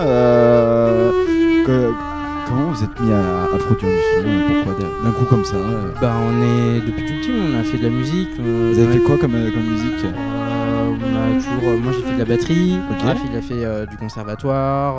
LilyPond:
\new Staff \with { instrumentName = "viola" } { \time 4/4 \tempo 4 = 142 a'2 fis'4 e'4 | d'2. g'4~ | g'4 a'4 d'4 g'4~ | g'2 gis'2 |
dis'1 | f'2 dis'2 | cis'2 c'4 cis'8 f'8 | fis'8 c'8 f'8 dis'8 cis'2 | }